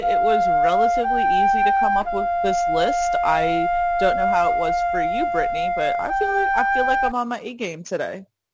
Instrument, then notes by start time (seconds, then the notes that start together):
flute
0.00 F5
1.02 G5
2.04 F5
6.08 G5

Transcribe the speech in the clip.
It was relatively easy to come up with this list. I don't know how it was for you, Brittany, but I feel like I feel like I'm on my A game today.